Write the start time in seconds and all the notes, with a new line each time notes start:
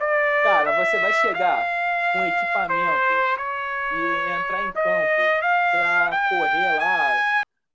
0.00 D5
0.65 E5
1.34 F5
2.68 C5
3.37 C#5
4.75 D#5
5.41 F5
6.11 G5
6.79 G#5